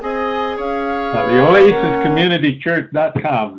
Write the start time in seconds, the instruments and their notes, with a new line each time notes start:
0.00 bassoon C4, clarinet G#4, oboe D#5, flute G#5
0.56 bassoon C#4, oboe C#5, flute F5
1.14 bassoon B3
1.67 bassoon A#3, clarinet C#4, flute F#5